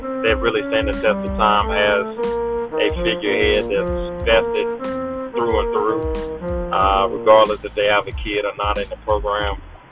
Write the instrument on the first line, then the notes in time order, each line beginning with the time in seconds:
bassoon
0.00 C4
0.56 C#4
1.06 G3
1.61 A3
2.15 A#3
2.70 D#3
2.94 F3
3.23 A#2
3.75 F3
4.28 A#3
4.77 C4
5.32 A#3
5.86 D#3
6.39 F3
6.90 A#2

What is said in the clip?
that really stand the test of time has a figurehead that's vested through and through, uh, regardless if they have a kid or not in the program,